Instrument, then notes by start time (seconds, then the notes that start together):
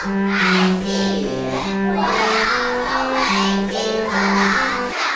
cello
0.03 G3
0.40 F#3
0.83 G3
1.25 C3
1.62 G3
2.08 A3
2.47 B3
2.89 C4
3.27 G3
3.71 A3
4.11 G3
4.55 C4
4.71 B3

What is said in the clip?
爱细雨。我要成为的小